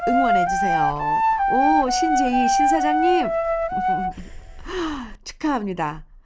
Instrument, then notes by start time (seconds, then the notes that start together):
flute
0.00 F5
0.46 G5
0.98 A5
1.38 G5
1.84 F#5
2.31 G5
2.77 F#5
3.22 E5
3.68 F#5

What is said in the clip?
응원해주세요. 오, 신재희 신사장님! 축하합니다.